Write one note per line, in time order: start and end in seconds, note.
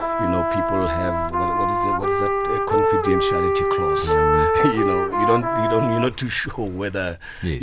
0.00 1.32 E4
1.32 2.01 F4
2.02 2.69 G4
2.69 3.03 A4
3.03 4.05 G4
4.06 4.74 A4
4.76 5.10 G4
5.11 5.42 F4
5.42 6.10 E4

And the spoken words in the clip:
you know people have what, what is that what is that a confidentiality clause? Mm. You know you don't you don't you're not too sure whether Yes.